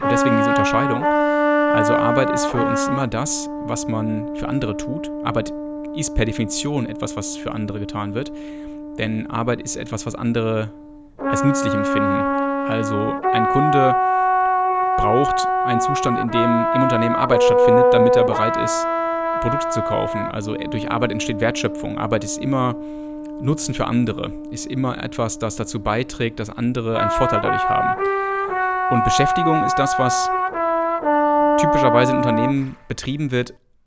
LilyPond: \new Staff \with { instrumentName = "trombone" } { \time 4/4 \tempo 4 = 59 cis'4 d'4. cis'8 d'4~ | d'1~ | d'2. cis'4~ | cis'4 fis'2. |
e'4 b4 e'2 | d'1~ | d'2~ d'8 e'8 fis'8 g'8 | fis'2 e'8 d'4. | }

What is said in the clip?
Und deswegen diese Unterscheidung. Also Arbeit ist für uns immer das, was man für andere tut. Arbeit ist per Definition etwas, was für andere getan wird. Denn Arbeit ist etwas, was andere als nützlich empfinden. Also ein Kunde braucht einen Zustand, in dem im Unternehmen Arbeit stattfindet, damit er bereit ist, Produkte zu kaufen. Also durch Arbeit entsteht Wertschöpfung. Arbeit ist immer Nutzen für andere, ist immer etwas, das dazu beiträgt, dass andere einen Vorteil dadurch haben. Und Beschäftigung ist das, was typischerweise in Unternehmen betrieben wird,